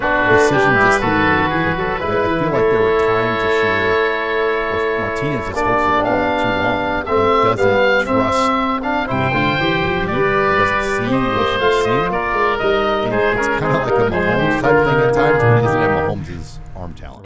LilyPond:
<<
  \new Staff \with { instrumentName = "oboe" } { \time 4/4 \tempo 4 = 119 b'1~ | b'4 cis''2.~ | cis''2. d''4 | f''2 e''4 f''4 |
e''4. f''8 g''2 | d''2 dis''4 f''8 dis''8 | d''4 dis''4 c''8 ais'8 gis'8 ais'8 | c''4 ais'4 gis'4 g'4 | }
  \new Staff \with { instrumentName = "oboe" } { \time 4/4 fis'4 g'4 a'4 gis'8 a'8 | b'4 a'2.~ | a'2. g'4~ | g'1~ |
g'2 c''2 | b'2 c''2 | ais'2 gis'4 dis'4 | gis'8 g'8 f'8 dis'8 f'8 d'8 dis'4 | }
  \new Staff \with { instrumentName = "trombone" } { \time 4/4 d'4. e'8 fis'2 | e'1~ | e'2. d'4~ | d'2 c'4 b4 |
c'4. d'8 e'8 f'8 g'4~ | g'2. f'4~ | f'4 dis'4. cis'8 c'8 ais8 | gis4 ais2. | }
  \new Staff \with { instrumentName = "tuba" } { \time 4/4 b8 a8 g4 dis4 e8 fis8 | gis8 e8 a2.~ | a2. ais4 | b2 a4 g4 |
c'2 c8 d8 e8 f8 | g2 c'8 ais8 a4 | ais8 gis8 g4 gis4. g8 | f8 dis8 d8 c8 d8 ais,8 dis4 | }
>>